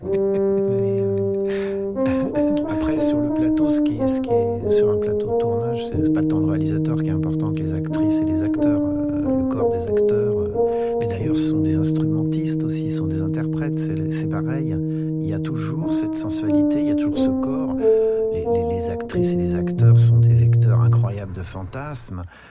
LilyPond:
\new Staff \with { instrumentName = "tuba" } { \time 4/4 \tempo 4 = 91 g2. c'8 d'8 | dis'8 d'8 dis'8 d'8 c'8 ais8 gis4 | ais4 dis2. | dis'4 d'4 c'8 ais8 gis4 |
ais4 dis2.~ | dis1 | dis'4 d'4 c'4 a4 | ais4 f4 ais,2 | }